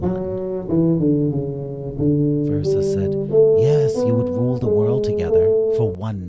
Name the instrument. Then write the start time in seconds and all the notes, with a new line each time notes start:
tuba
0.01 F#3
0.68 E3
0.99 D3
1.31 C#3
1.98 D3
2.63 G3
3.30 A3
3.94 B3
4.64 G#3
5.27 A3